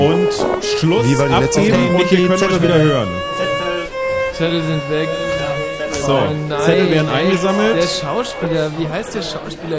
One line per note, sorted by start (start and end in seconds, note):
0.00 0.39 G#4
0.39 0.61 F#4
0.61 0.83 G#4
0.85 1.71 A#4
1.71 2.14 C5
2.16 2.59 C#5
2.60 3.01 D#5
3.01 3.88 C#5
3.91 4.32 C5
4.32 6.49 C#5
6.50 6.93 G#4
6.94 8.46 C#5
8.46 8.68 B4